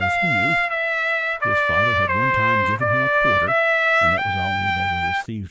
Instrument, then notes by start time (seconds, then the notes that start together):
trumpet
0.00 F5
0.69 E5
1.40 D5
2.07 C5
2.80 D5
3.47 E5
4.17 G5